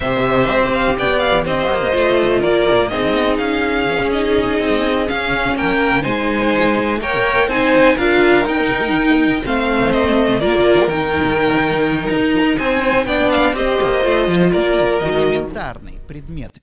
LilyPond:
<<
  \new Staff \with { instrumentName = "violin" } { \time 4/4 \tempo 4 = 124 e''4. f''8 g''8 f''8 dis''4~ | dis''4 d''4 dis''4 f''4~ | f''8 dis''2 f''4 g''8~ | g''8 gis''2 g''4 gis''8~ |
gis''8 f''4 g''2 f''8~ | f''8 dis''4 d''4 g''4.~ | g''4 ais''4 gis''4 g''8 f''8 | dis''2 d''4 dis''4 | }
  \new Staff \with { instrumentName = "violin" } { \time 4/4 c''2 d''4 c''4~ | c''4 ais'4 gis'2~ | gis'2.~ gis'8 ais'8~ | ais'8 c''2 cis''4 c''8~ |
c''8 ais'2. c''8~ | c''4. ais'2~ ais'8~ | ais'2 c''4 d''4 | c''2 ais'2 | }
  \new Staff \with { instrumentName = "viola" } { \time 4/4 g'1 | f'2 dis'2 | cis'8 dis'2 cis'4.~ | cis'8 dis'2 ais'4 dis'8~ |
dis'8 f'4 dis'2 c'8~ | c'4. f'4 dis'4.~ | dis'2. d'4 | g'4 f'2 fis'4 | }
  \new Staff \with { instrumentName = "cello" } { \time 4/4 c4 c'4 b4 c'8 ais8 | a4 ais4 c'4 cis'4~ | cis'4. c'4 cis'4 ais8~ | ais8 gis2 ais4 c'8~ |
c'8 d'4 dis'2 a8~ | a4. ais4 dis4.~ | dis4 dis'4 c'4 b4 | c'8 ais8 a8 f8 ais4 dis4 | }
>>